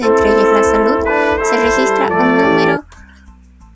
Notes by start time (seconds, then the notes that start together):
0.01 A3 C4 E4 A4
1.04 D4 B4
1.37 E4 A4 C5
1.75 G3
2.08 F3 A3 D5
2.42 E3 G4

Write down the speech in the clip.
entre ellos la salud, se registra un número